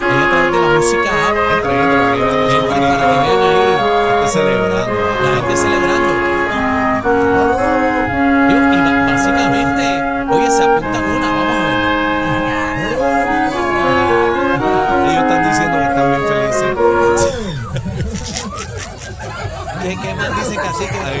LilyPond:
<<
  \new Staff \with { instrumentName = "flute" } { \time 4/4 \tempo 4 = 111 cis''2 dis''4 f''4 | dis''4 f''4 fis''4 f''4 | dis''2 cis''2 | dis''4 fis''2 f''4~ |
f''2. g''4 | gis''1 | f''8 fis''8 gis''2 fis''4~ | fis''4 f''4 dis''4 cis''4 | }
  \new Staff \with { instrumentName = "oboe" } { \time 4/4 gis'4 ais'8 cis''4 c''8 cis''4 | dis''4 cis''2.~ | cis''4 c''4 gis'2~ | gis'4 fis'4 gis'2~ |
gis'2. ais'4 | c''1 | gis'4 cis''4. c''8 ais'4 | gis'4. cis''4 c''8 ais'4 | }
  \new Staff \with { instrumentName = "clarinet" } { \time 4/4 f'2 gis'2~ | gis'2 fis'4 gis'4 | ais'4 gis'8 fis'8 f'2 | c'4 cis'4 dis'4 cis'4~ |
cis'1 | dis'1 | cis'8 dis'8 f'2 fis'8 f'8 | dis'4 cis'8 gis'4 fis'8 f'4 | }
  \new Staff \with { instrumentName = "bassoon" } { \time 4/4 cis'8 c'8 ais4 gis4 cis'4 | c'4 cis'8 c'8 ais4 gis4 | fis4 gis4 cis2 | gis4 ais4 c'4 cis'4~ |
cis'4 cis4 cis'4 ais4 | gis1 | cis4. c'8 ais8 cis'8 dis'8 cis'8 | c'8 gis8 cis'4 gis4 ais4 | }
>>